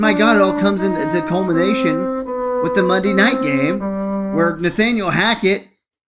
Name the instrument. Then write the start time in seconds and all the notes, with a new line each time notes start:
bassoon
0.00 D4
0.76 D#4
1.51 C4
2.25 B3
3.03 C4
3.79 G3